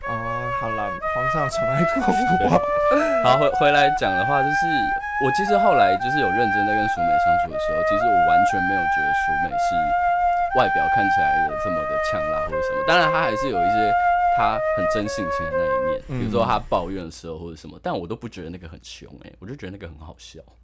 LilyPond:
\new Staff \with { instrumentName = "flute" } { \time 4/4 \tempo 4 = 120 cis''2 dis''4 e''4 | fis''4 d''4 e''4 fis''4 | g''2 gis''4 f''4 | g''2 f''4 dis''4 |
f''4 g''2 f''4~ | f''4 g''2 dis''4~ | dis''4 c''2 f''4~ | f''4 dis''4 cis''4 c''4 | }